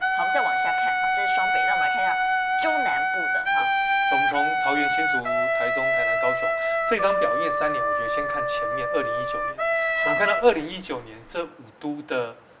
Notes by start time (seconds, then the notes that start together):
0.00 F#5
3.45 G5
4.34 F#5
5.24 E5
6.97 D5
9.57 E5